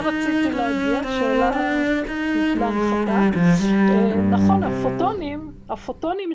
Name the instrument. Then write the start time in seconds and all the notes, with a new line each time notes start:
cello
0.00 D#4
0.52 C#4
1.03 C4
1.52 D4
2.07 D#4
2.57 G#3
3.07 G3
3.34 F3
3.59 G3
4.13 G2
4.62 C3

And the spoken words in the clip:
רציתי להגיע, שאלה להנחתה. נכון, הפוטונים, הפוטונים